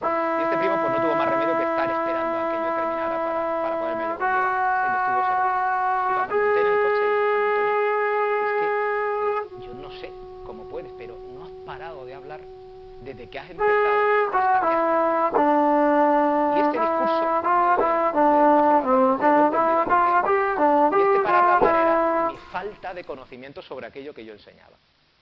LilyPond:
\new Staff \with { instrumentName = "trombone" } { \time 4/4 \tempo 4 = 86 e'1~ | e'2 fis'2~ | fis'4 gis'2.~ | gis'4. fis'2~ fis'8~ |
fis'2.~ fis'8 gis'8~ | gis'8 fis'8 e'4 d'2 | e'4 f'8 e'8 d'4 c'8 d'8 | e'8 f'8 g'8 d'8 g'8 f'8 e'4 | }